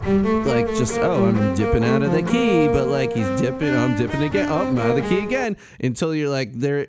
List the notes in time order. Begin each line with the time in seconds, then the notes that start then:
0.04 G3
0.24 A3
0.46 A#3
0.66 A3
0.90 A#3
1.13 G3
1.37 C4
1.58 A#3
1.83 A3
2.04 F3
2.28 A#3
3.18 C4
3.61 D4
4.09 D#4
4.32 D4
4.53 C4
4.77 A#3
5.01 G#3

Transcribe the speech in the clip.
like just oh, I'm dipping out of the key, but like he's dipping, oh, I'm dipping again. Oh, I'm out of the key again until you're like there.